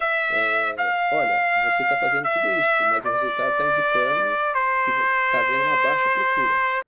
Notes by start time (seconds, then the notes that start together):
0.00 E5
0.77 F5
2.24 E5
3.04 D5
4.54 C5